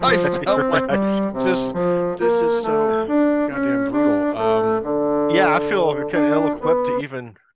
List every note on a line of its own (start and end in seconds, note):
0.00 0.43 F3
0.45 0.89 C4
0.89 1.32 G3
1.32 1.73 C3
1.73 2.16 F3
2.20 2.62 A#3
2.62 3.06 A3
3.07 3.50 D4
3.50 3.91 C#4
3.91 4.35 D4
4.37 4.81 A3
4.82 6.11 D3
6.11 6.55 D4
6.60 7.01 B3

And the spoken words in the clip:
I felt you're like. right. This, this is so goddamn brutal. Um, Yeah, I feel kind of ill-equipped to even